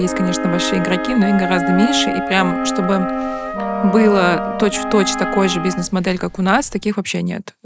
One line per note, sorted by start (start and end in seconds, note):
0.00 1.19 C4
0.00 1.20 D#4
0.00 3.55 G#4
0.00 1.18 D#5
1.19 2.36 C#4
1.19 2.35 F5
2.35 3.52 C4
2.35 3.54 C4
2.35 5.88 D#5
3.52 4.70 G3
3.52 4.70 A#3
3.52 4.72 A#4
4.70 5.88 G#3
4.70 5.88 C4
4.70 5.90 G#4